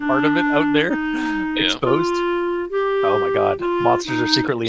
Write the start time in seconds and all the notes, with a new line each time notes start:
0.00 D4
0.86 D#4
1.83 F4
2.69 G4
3.58 F4
4.03 D#4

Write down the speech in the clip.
part of it out there exposed. Oh my god, monsters are secretly